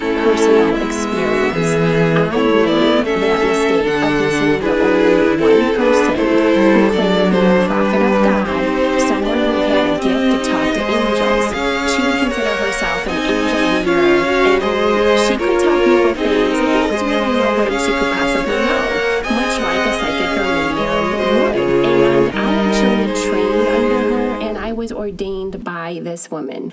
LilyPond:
<<
  \new Staff \with { instrumentName = "violin" } { \time 4/4 \tempo 4 = 78 a'4 e''2 cis''8 d''8 | e''4 fis''4 b'4 a'8 b'8 | c''4 d''8 c''8 b'4 c''4 | d''4 dis''2 f''4 |
fis''4 gis''4 f''4 dis''4 | cis''4 dis''2 f''4 | fis''4 gis''8 fis''8 f''4 dis''4 | cis''4 dis''4 c''2 | }
  \new Staff \with { instrumentName = "violin" } { \time 4/4 e'4. fis'8 gis'4 e'4 | a'2 gis'4 a'8 gis'8 | a'2 g'2~ | g'2 c''4 cis''4~ |
cis''4 dis''4 cis''4 c''4 | ais'4 gis'8 ais'8 c''4 cis''4~ | cis''4 dis''4. cis''4 c''8 | gis'4 ais'4 gis'2 | }
  \new Staff \with { instrumentName = "viola" } { \time 4/4 cis'4 b2 a8 b8 | cis'4 d'4 e'4. d'8 | e'4 d'2 dis'4 | d'4 c'8 dis'8 gis'2 |
ais'4 dis'4 f'8 fis'8 gis'4 | f'4 dis'4 gis'2 | ais'4 gis'2~ gis'8 fis'8 | f'4 dis'2. | }
  \new Staff \with { instrumentName = "cello" } { \time 4/4 a4 gis4 e4 a4~ | a4 d4 d'4 c'8 b8 | a8 g8 fis4 g4 c'4 | b4 c'4 gis4 cis'4 |
ais4 c'4 cis'4 gis4 | ais4 c'4 gis4 cis'4 | c'8 ais8 c'4 cis'4 gis4 | cis4 g4 gis2 | }
>>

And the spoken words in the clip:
personal experience. I made that mistake of listening to only one person who claimed to be a prophet of God, someone who had a gift to talk to angels. She would consider herself an angel reader, and she could tell people things that there was really no way she could possibly know, much like a psychic or medium would. And I actually trained under her, and I was ordained by this woman.